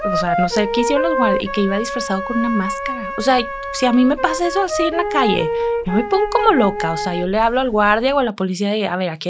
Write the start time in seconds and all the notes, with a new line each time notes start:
0.00 D#5
0.25 F5
0.50 A#4
0.94 C5
1.45 C#5
4.16 C5
4.42 C#5
4.67 D#5
4.91 G#4
5.37 A#4
5.87 G#4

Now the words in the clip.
O sea, no sé qué hicieron los guardias y que iba disfrazado con una máscara. O sea, si a mí me pasa eso así en la calle, yo me pongo como loca. O sea, yo le hablo al guardia o a la policía de, a ver, aquí